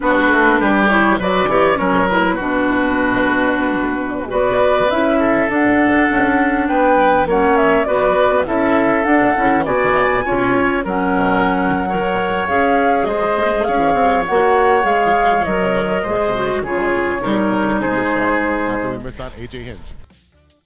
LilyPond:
<<
  \new Staff \with { instrumentName = "flute" } { \time 4/4 \tempo 4 = 101 b'4. cis''8 d''4 cis''8 b'8~ | b'2.~ b'16 d''8.~ | d''16 e''4 fis''2 g''8.~ | g''16 fis''8 e''8 d''4 e''4 fis''8.~ |
fis''16 gis''2 fis''4.~ fis''16~ | fis''4 f''4 dis''4 f''4 | fis''4 f''4 dis''2 | cis''2 c''2 | }
  \new Staff \with { instrumentName = "oboe" } { \time 4/4 fis'4 g'4 b'8 cis''8 ais'4 | fis'2.~ fis'16 b'8.~ | b'8. a'2~ a'8 b'8.~ | b'16 cis''4 b'4 a'4.~ a'16~ |
a'16 d''4 cis''4 ais'4.~ ais'16 | cis''2 c''4 cis''4~ | cis''2. c''4 | gis'4 ais'4 gis'2 | }
  \new Staff \with { instrumentName = "clarinet" } { \time 4/4 d'4. e'8 fis'8 g'8 cis'8 e'8 | d'2.~ d'16 fis'8.~ | fis'16 e'4 d'2~ d'8.~ | d'16 cis'4 fis'4 e'4 d'8 e'16~ |
e'16 fis'4 f'4 cis'4.~ cis'16 | ais'4 gis'2. | fis'4 gis'4 ais'4 gis'8 fis'8 | f'4 dis'2. | }
  \new Staff \with { instrumentName = "bassoon" } { \time 4/4 b8 a8 g4 fis8 e8 fis4 | b,2.~ b,16 b8.~ | b16 cis'4 d'4 cis'4 b8.~ | b16 ais4 b4 cis'4 d'8 cis'16~ |
cis'16 b4 cis'4 fis4.~ fis16~ | fis4 cis'4 gis4 cis'8 c'8 | ais4 gis4 fis4 gis4 | cis4 g4 gis2 | }
>>